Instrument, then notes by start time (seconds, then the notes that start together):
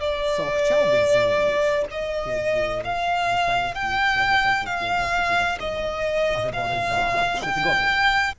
violin
0.00 D5
1.90 D#5
2.84 F5
3.74 G5
4.65 F5
5.59 D#5
6.52 F5
7.41 G5